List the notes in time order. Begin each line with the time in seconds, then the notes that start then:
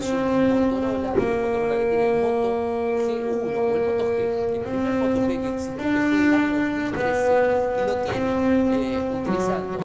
0.00 C4
1.18 A#3
4.64 C4
5.78 D4
6.94 B3
8.11 C4
9.26 F#3